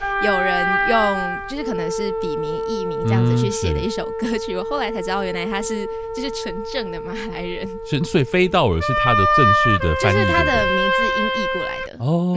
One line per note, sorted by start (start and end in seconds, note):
0.00 1.55 G4
1.55 8.79 A4
8.79 9.79 D5
9.79 11.86 C5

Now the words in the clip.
有人用，就是可能是笔名艺名这样子去写的一首歌曲。嗯、我后来才知道，原来他是就是纯正的马来人。所以菲道尔是他的正式的翻译，就是他的名字音译过来的哦。